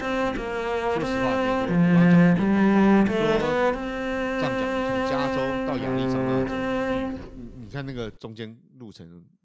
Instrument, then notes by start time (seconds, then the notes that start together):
cello
0.00 C4
0.36 A#3
1.01 C4
1.68 F3
2.38 G3
3.07 A3
3.40 B3
3.73 C4
5.79 C3
6.47 C4